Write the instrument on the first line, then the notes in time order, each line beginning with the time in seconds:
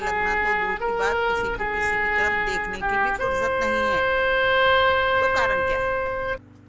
oboe
0.00 G#4
0.80 A#4
1.57 G#4
2.80 G4
3.19 C5